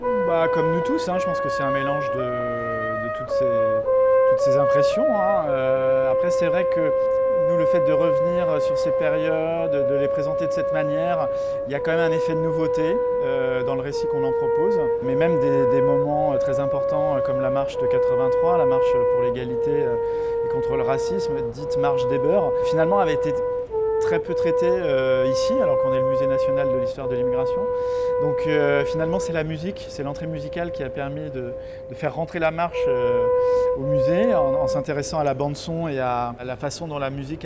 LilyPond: \new Staff \with { instrumentName = "horn" } { \time 4/4 \tempo 4 = 55 b'4 cis''4 dis''4 cis''8 c''8 | cis''8 dis''8 c''2.~ | c''8. cis''2 b'4~ b'16~ | b'8. ais'4 b'4 cis''4~ cis''16~ |
cis''16 b'4. ais'2 b'16~ | b'4.~ b'16 a'8 b'8 c''4~ c''16~ | c''8. b'2~ b'16 c''4~ | c''2 b'4 c''4 | }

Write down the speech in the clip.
Bah, Comme nous tous, hein, je pense que c'est un mélange de, de toutes ces toutes ces impressions. Hein. Euh, après, c'est vrai que nous, le fait de revenir sur ces périodes, de les présenter de cette manière, il y a quand même un effet de nouveauté euh, dans le récit qu'on en propose. Mais même des, moments très importants comme la marche de 83, la marche pour l'égalité et contre le racisme, dite marche des beurs, finalement avait été très peu traité euh, ici, alors qu'on est le musée national de l'histoire de l'immigration. Donc euh, finalement, c'est la musique, c'est l'entrée musicale qui a permis de, faire rentrer la marche euh, au musée en, s'intéressant à la bande son et à, la façon dont la musique